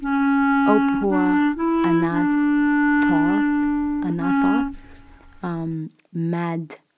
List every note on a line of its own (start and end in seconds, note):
0.00 1.05 C#4
1.07 1.55 D4
1.55 2.07 E4
2.10 4.17 D4
4.17 4.69 C#4